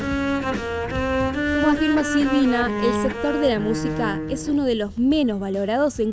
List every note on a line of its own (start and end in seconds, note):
0.00 0.43 C#4
0.43 0.54 C4
0.56 0.89 A#3
0.90 1.34 C4
1.34 1.76 D4
1.76 1.99 D#4
2.00 2.22 D4
2.24 2.44 C4
2.44 2.65 A#3
2.65 3.10 G#3
3.11 3.55 A#3
3.56 4.45 D#3